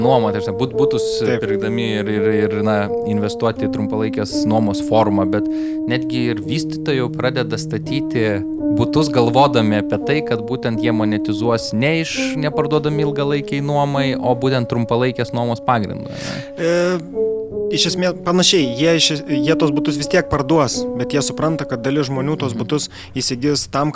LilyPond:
\new Staff \with { instrumentName = "tuba" } { \time 4/4 \tempo 4 = 84 ais4 a4 g4 a4 | ais4 c'4 d'4 dis'4~ | dis'4 dis2 dis'4 | d'2 ais4 dis'4 |
cis'4 c'8 ais8 gis4. c'8 | cis'1 | a8 gis8 fis4 cis'4 d'4 | cis'4 b4 cis'4 fis4 | }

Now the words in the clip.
nuomą, tai būt, būtus Taip. pirkdami ir, ir, ir na, investuoti į trumpalaikės nuomos formą, bet netgi ir vystytojai jau pradeda statyti būtus galvodami apie tai, kad būtent jie monetizuos ne iš neparduodami ilgalaikiai nuomai, o būtent trumpalaikės nuomos pagrindu. E, iš esmės panašiai, jie, iš, jie tos būtus vis tiek parduos, bet jie supranta, kad dalis žmonių tos mhm. būtus įsigys tam,